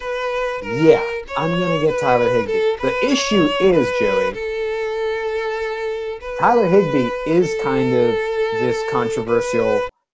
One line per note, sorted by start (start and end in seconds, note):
0.00 0.61 B4
0.61 1.23 A#4
1.27 1.87 C#5
1.87 2.46 B4
2.46 2.77 A4
2.79 3.10 B4
3.10 3.71 C#5
3.71 4.33 B4
4.33 6.19 A4
6.21 7.40 B4
7.40 9.26 A4
9.27 9.89 B4